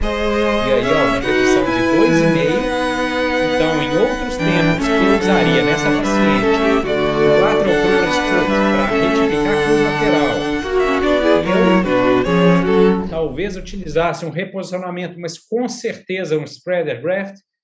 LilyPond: <<
  \new Staff \with { instrumentName = "violin" } { \time 4/4 \tempo 4 = 147 dis''2 e''4 fis''4 | gis''2 fis''2~ | fis''2~ fis''8. g''4 e''16~ | e''8. fis''2 e''4~ e''16~ |
e''8. d''2 fis''4~ fis''16~ | fis''8. e''2 fis''4~ fis''16~ | fis''2~ fis''8 e''8 d''4 | cis''4 b'4 cis''4 a'4 | }
  \new Staff \with { instrumentName = "violin" } { \time 4/4 c''2 cis''4 b'4~ | b'1~ | b'2.~ b'8. a'16~ | a'2~ a'16 b'16 cis''16 b'4 a'16~ |
a'16 g'8 fis'2 a'4 b'16~ | b'4.~ b'16 a'2~ a'16~ | a'2 fis'4. gis'8 | ais'4 fis'4 gis'4 fis'4 | }
  \new Staff \with { instrumentName = "viola" } { \time 4/4 gis'2. fis'4 | e'2 dis'2~ | dis'2~ dis'8. d'4 cis'16~ | cis'8. d'2. cis'16~ |
cis'8. a2 d'4~ d'16~ | d'4.~ d'16 cis'4 d'4~ d'16~ | d'2 fis'8 cis'8 d'8 e'8 | fis'8 e'8 d'4 cis'2 | }
  \new Staff \with { instrumentName = "cello" } { \time 4/4 gis2 cis'4 dis'4 | e'4 e4 b2~ | b2~ b8. e4 a16~ | a16 g8 fis8 e8 d4 g4 a16~ |
a8. d2 d'8 cis'8 b16~ | b16 a8 g4 a4 d4~ d16~ | d2 ais4 b4 | fis4 b,4 f4 fis4 | }
>>